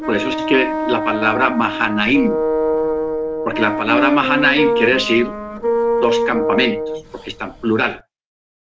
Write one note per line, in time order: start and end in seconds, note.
0.00 2.09 D#4
2.12 3.50 D#3
3.50 3.85 D#4
3.85 4.20 D4
4.20 4.55 C4
4.55 4.90 A#3
4.90 5.60 G#3
5.61 6.30 A#3
6.30 7.00 D#3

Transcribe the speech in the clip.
Por eso es que la palabra Mahanaim, porque la palabra Mahanaim quiere decir dos campamentos, porque está en plural.